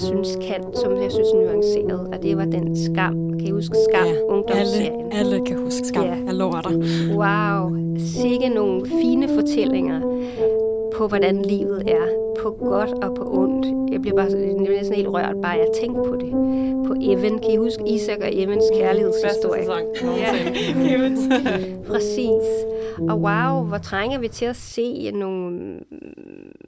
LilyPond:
\new Staff \with { instrumentName = "tuba" } { \time 4/4 \tempo 4 = 81 fis4 b8 a8 gis8 fis8 e4~ | e4 a4 ais4 b4~ | b4 e2 b4 | e'8 d'8 c'8 b8 a4 g4 |
a4 b4 c'4 g4~ | g4 a8 b8 c'4 b8 a8 | gis4 a2 b4 | c'4 fis8 gis8 a4 e4 | }